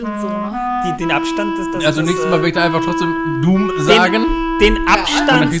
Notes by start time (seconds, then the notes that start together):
0.01 G#3
0.51 B3
0.99 E4
2.03 F#4
2.50 E4
3.51 F#4
4.03 E4
5.07 D4